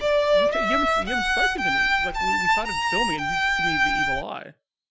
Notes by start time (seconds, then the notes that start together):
0.00 D5
0.51 E5
1.06 F#5
1.57 G5
2.14 A5
2.64 A#5
3.18 G5